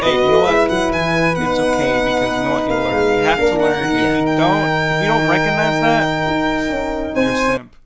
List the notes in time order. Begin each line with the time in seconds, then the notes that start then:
0.00 B3 F#4 B4 D#5
0.27 A3
0.44 G#3 E4 E5
0.69 F#3 F#5
0.91 E3 G#5
1.35 B3 D#4 F#5
2.68 A#3 F5
2.91 G#3
3.36 A#3 D4 A#4
3.59 F#5
3.77 D#3 D#4
4.26 G5
6.26 D#4
6.69 C#4
7.14 C4 C5 G#5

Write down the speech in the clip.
Hey, you know what? It's okay because you know what you learn. You have to learn. If yeah. you don't, if you don't recognize that, you're a simp.